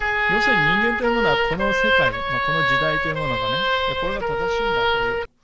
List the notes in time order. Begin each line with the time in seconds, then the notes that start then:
0.00 G#4
1.02 A#4
1.59 C5
2.11 C#5
3.14 C5
4.21 A#4